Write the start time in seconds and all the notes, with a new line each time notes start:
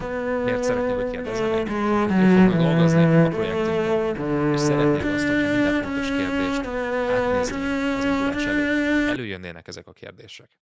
0.00 B3
1.25 A3
1.68 G#3
2.09 F#3
2.51 E3
3.31 A3
4.17 D3
5.02 D4
5.83 C#4
6.64 B3
7.50 C#4
8.33 D4